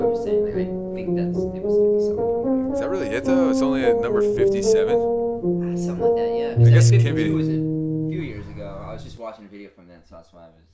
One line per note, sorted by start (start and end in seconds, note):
0.00 0.25 A#3
0.25 0.53 G#3
0.53 1.06 F#3
1.06 1.33 F3
1.35 1.62 F#3
1.62 2.17 G#3
2.17 2.43 A#3
2.43 2.69 C4
2.69 3.24 C#4
3.25 3.79 C4
3.83 4.07 A#3
4.07 4.35 G#3
4.37 4.63 G3
4.63 4.87 A3
4.87 5.42 A#3
5.42 5.96 F3
6.00 6.54 A#3
6.56 7.08 A#2
7.08 8.17 D#3